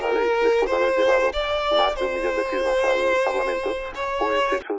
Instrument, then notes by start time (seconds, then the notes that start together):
violin
0.00 A#4
0.66 C5
1.32 D5
1.95 C5
3.94 C#5